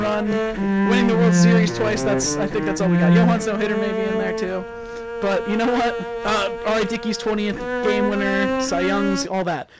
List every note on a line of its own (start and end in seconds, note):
0.00 0.26 A#3
0.26 0.54 A3
0.57 1.12 G3
1.12 1.67 F3
1.67 1.94 A#2
1.94 2.23 C3
2.23 2.51 D3
2.53 2.79 D#3
2.79 3.35 F3
3.37 4.48 A3
4.48 7.56 A#3
7.57 8.13 B3
8.13 8.68 C4
8.68 9.24 C#4